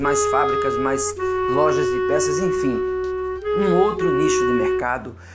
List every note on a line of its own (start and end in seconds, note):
0.01 1.14 G#4
1.16 3.41 F#4
3.41 3.97 G#4
3.97 4.82 F#4